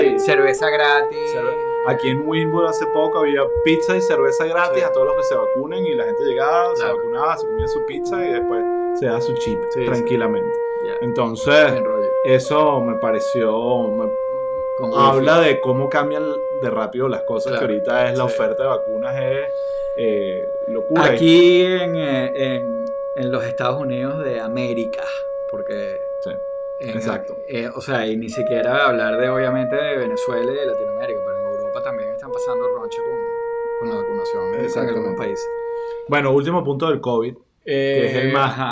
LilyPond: \new Staff \with { instrumentName = "horn" } { \time 4/4 \tempo 4 = 53 g'8 a'8 ais'4 a'4 ais'4 | c''4 ais'4. a'8 f'4 | ais'2 c''4 cis''4 | c''2. cis''4~ |
cis''1~ | cis''1~ | cis''4 dis''4. b'8 cis''4~ | cis''8 b'8 ais'2. | }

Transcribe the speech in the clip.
sí. y- cerveza gratis. Cerve- Aquí en Winwood hace poco había pizza y cerveza gratis Sí. a todos los que se vacunen y la gente llegaba, se Claro. vacunaba, se comía su pizza y después se da su chip tranquilamente. Ya, Entonces, eso me pareció, me- habla de cómo cambian de rápido las cosas, Claro. que ahorita es la oferta de vacunas es eh, locura. Aquí en, eh, en, en los Estados Unidos de América, porque... Sí. en- Exacto. eh, o sea, y ni siquiera hablar de, obviamente, de Venezuela y de Latinoamérica, pero en Europa también están pasando roncha con, con la vacunación en- algunos países. Bueno, último punto del COVID, que es el más Eh, ajá.